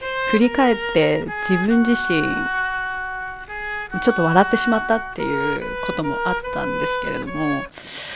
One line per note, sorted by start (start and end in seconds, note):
0.00 0.40 C5
0.40 1.25 A#4
1.27 1.68 G#4
1.68 3.47 F#4
3.47 3.89 G#4
3.90 5.16 F#4
5.18 5.60 A#4
5.60 6.02 B4
6.02 6.42 A#4
6.42 7.26 B4
7.26 7.68 C#5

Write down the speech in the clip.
振り返って自分自身ちょっと笑ってしまったっていうこともあったんですけれども